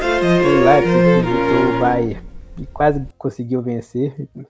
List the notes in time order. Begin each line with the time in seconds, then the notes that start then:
0.00 A3 F4 C5 F5
0.21 F3 D#5
0.41 A#3 C#5
0.62 A#4
0.84 F3 C5
1.04 A4
1.16 D#4 A#4
1.24 A#2 C#4 F4